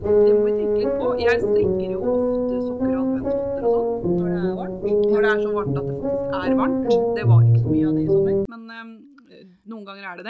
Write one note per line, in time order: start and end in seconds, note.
0.02 0.83 G#3
0.83 1.01 C#4
1.01 1.20 B3
1.20 1.40 A#3
1.41 1.61 G#3
1.62 2.01 F#3
2.01 2.79 B3
2.79 3.19 C4
3.23 3.62 C#4
3.62 4.02 A#3
4.03 4.41 F3
4.41 4.81 F#3
4.82 5.63 G#3
5.66 6.02 C#3
6.02 6.42 C#4
6.45 6.84 C4
6.84 7.23 A#3
7.23 7.63 A#2
7.66 8.06 D#3
8.07 8.45 G3